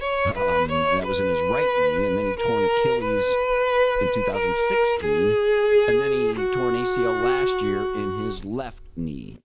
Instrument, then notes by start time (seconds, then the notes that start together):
violin
0.00 C#5
0.35 B4
0.68 C#5
1.04 B4
2.37 A#4
3.00 B4
4.32 A#4
5.02 G#4
6.36 F#4